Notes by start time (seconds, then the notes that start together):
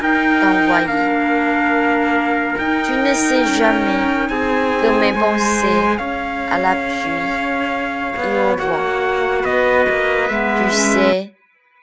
0.00 D#4 A#4 G5
0.83 A#3 D4 F5
2.58 D#4 G5
3.43 C#4
4.28 C4 G#4 G#5
5.14 G#3 G#4 C5
5.97 C#4 C#5 F5
8.16 B3
8.57 A#3 F#4 F#5
9.41 B3 B4 D#5
9.89 A#3
10.27 G#3 B3 E5
10.72 C#4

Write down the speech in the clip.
t'envoyer. Tu ne sais jamais que mes pensées à la pluie et au vent. Tu sais,